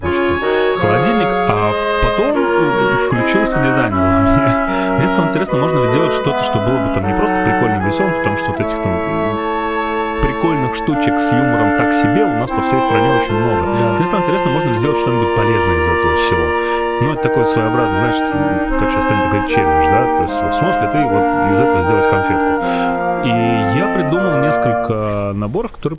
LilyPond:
<<
  \new Staff \with { instrumentName = "flute" } { \time 4/4 \tempo 4 = 77 gis''4 f''4 dis''4 cis''4 | dis''4 e''2 dis''4 | e''4 fis''4 gis''4 e''4 | a''2 f''2 |
g''4 a''2 ais''4~ | ais''2 g''2 | gis''4 g''4 f''2 | g''4 f''4. dis''8 d''4 | }
  \new Staff \with { instrumentName = "oboe" } { \time 4/4 cis''2 c''4 ais'4 | gis'8 fis'8 e'4 ais'4 b'4~ | b'4 a'4 gis'4 cis''4~ | cis''2 a'2 |
c''4. ais'8 c''4 d''4~ | d''2 ais'2 | c''4 g'4 c''4 ais'4~ | ais'2 a'4 f'4 | }
  \new Staff \with { instrumentName = "clarinet" } { \time 4/4 f'8 fis'8 gis'2 f'8 fis'8 | e'8 dis'8 cis'2 fis'4 | b8 cis'8 dis'4 e'2~ | e'2 d'2 |
e'4 f'2.~ | f'2 dis'2~ | dis'2. d'4 | dis'8 d'8 c'8 ais8 c'4 ais4 | }
  \new Staff \with { instrumentName = "bassoon" } { \time 4/4 cis8 dis8 f8 fis8 gis4 ais4 | c'4 cis'4 fis4 b8 a8 | gis4 fis4 e4 a4~ | a2 d'2 |
c'8 ais8 a8 g8 f4 ais4~ | ais2 dis4 dis'8 d'8 | c'4 ais4 gis4 ais4 | dis4 f2 ais,4 | }
>>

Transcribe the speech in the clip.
значит, там холодильник, а потом включился дизайнер во мне. Мне стало интересно, можно ли делать что-то, что было бы там не просто прикольным, веселым, потому что вот этих там прикольных штучек с юмором так себе у нас по всей стране очень много. Да. Мне стало интересно, можно ли сделать что-нибудь полезное из этого всего. Ну, это такой своеобразный, знаешь, как сейчас принято говорить, челлендж, да, то есть вот сможешь ли ты вот из этого сделать конфетку. И я придумал несколько наборов, которые